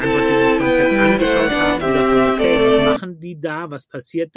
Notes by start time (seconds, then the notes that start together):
0.00 C4 E4 A4 A5
0.58 B3 B4 G5
0.90 G3
1.19 A3 C5 F#5
1.46 D4 D5
1.52 B3
1.79 C4 G4 E5
2.37 A3 A4 D5